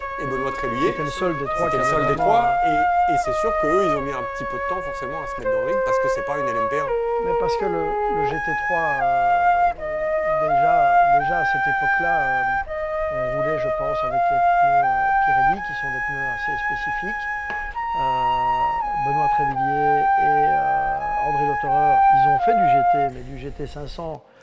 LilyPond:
\new Staff \with { instrumentName = "flute" } { \time 4/4 \tempo 4 = 83 cis''2 dis''4 f''4~ | f''8 dis''4 cis''2 c''8~ | c''8 cis''4 ais'4 gis'4 gis''8~ | gis''8 f''4 dis''4 f''4 g''8~ |
g''4. dis''2 f''8~ | f''8 g''4 gis''2~ gis''8~ | gis''8 ais''4. gis''4 g''4~ | g''4 gis''4 g''4 f''4 | }